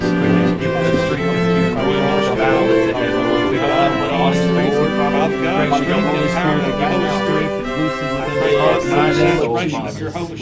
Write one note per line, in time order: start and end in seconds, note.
0.00 0.57 F3
0.00 0.56 B3
0.00 0.58 D4
0.00 0.58 G4
0.56 1.16 E3
0.56 1.74 C4
0.56 1.17 G4
0.56 1.16 C5
1.16 1.74 F3
1.16 1.76 A4
1.16 1.75 E5
1.74 2.33 G3
1.74 2.36 G4
1.74 2.34 A#4
1.74 2.35 D5
2.34 2.92 A3
2.34 2.94 E4
2.34 2.93 A4
2.34 2.93 C5
2.92 3.51 B3
2.92 3.53 D4
2.92 3.23 G4
2.92 3.53 D5
3.23 3.52 F4
3.52 4.10 C4
3.52 4.71 C4
3.52 4.11 E4
3.52 4.12 E5
4.10 4.69 F3
4.10 4.71 A4
4.10 5.29 D5
4.71 5.30 G3
4.71 5.29 B3
4.71 5.85 G4
5.29 5.56 C3
5.29 5.88 C4
5.29 6.44 E5
5.56 5.85 D3
5.85 6.19 E3
5.85 8.22 G4
5.85 6.44 C5
6.21 6.43 F3
6.43 7.60 G3
6.43 7.65 B4
6.43 7.61 D5
7.62 8.21 C4
7.62 9.12 C5
7.62 8.22 E5
8.22 8.52 F4
8.22 8.52 A4
8.22 8.84 C5
8.52 8.81 E4
8.52 8.82 G4
8.81 9.40 D4
8.81 9.40 F4
8.81 9.40 F5
9.13 9.40 B4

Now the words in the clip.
We pray that you give him the strength that you anoint him for the the battle border that's ahead, Lord. We Lord. don't know what Father he's God, facing, Lord. Father. Father We God, pray for your Holy Spirit to give him the strength and loosen within pray, his heart, Father and God, mind, and soul, of Father.